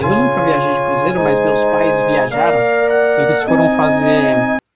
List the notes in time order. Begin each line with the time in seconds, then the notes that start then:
0.00 C#3 F4 C#5 G#5
1.14 G#3 D#4 C5
2.30 A#3 A#4 D5 F5
2.89 F#5
3.44 C4 D#4 D#5 G#5